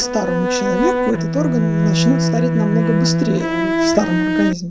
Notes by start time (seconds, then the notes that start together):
0.00 B3
1.14 E3
3.40 E4
3.99 D#4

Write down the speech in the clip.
старому человеку, этот орган начнет стареть намного быстрее в старом организме,